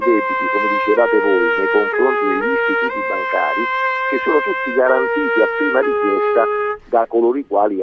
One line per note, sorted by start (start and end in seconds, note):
0.00 0.96 C5
0.96 1.93 A#4
1.93 2.40 G#4
2.40 2.89 A#4
2.89 4.82 C5
4.84 5.81 A#4
5.82 6.78 G#4